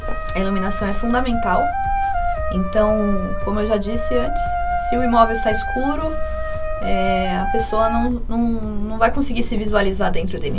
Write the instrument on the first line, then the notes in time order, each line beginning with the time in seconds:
flute
0.00 D#5
1.29 F5
1.71 G5
2.13 F5
2.34 D#5
2.53 D5
3.84 D#5
4.25 F5
5.10 G5
5.96 D#5
6.82 F5
7.23 G5
7.66 G#5